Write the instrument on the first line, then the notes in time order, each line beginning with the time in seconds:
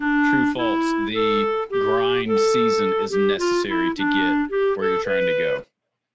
clarinet
0.00 D4
0.55 E4
1.12 A4
1.70 G4
2.25 A4
3.09 G4
3.37 F4
3.67 E4
3.96 D4
4.49 G4
4.78 A4
5.05 B4